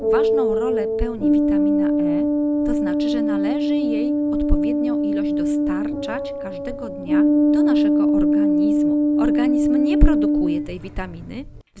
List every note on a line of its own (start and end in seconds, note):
0.00 1.18 A3
1.20 5.91 D4
5.91 7.07 C#4
7.07 10.60 D4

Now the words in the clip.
ważną rolę pełni witamina E, to znaczy, że należy jej odpowiednią ilość dostarczać każdego dnia do naszego organizmu. Organizm nie produkuje tej witaminy, w